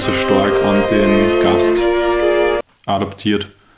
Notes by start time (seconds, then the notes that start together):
0.00 C4 G4 C5 D#5
0.46 A#3
0.88 A3 F4
1.75 A#3 A#4 D5
2.20 G#4